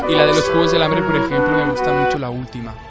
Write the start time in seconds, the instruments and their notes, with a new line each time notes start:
0.00 bassoon B3, clarinet F#4, oboe B4, flute D5
0.42 bassoon E3, clarinet G4, flute C#5
0.86 bassoon F#3, clarinet F#4, oboe A#4
1.08 clarinet E4
1.27 bassoon B3, clarinet D4, oboe F#4, flute B4
1.74 clarinet F#4, oboe B4, flute F#5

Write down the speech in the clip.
Y la de los Juegos del Hambre, por ejemplo, me gusta mucho la última.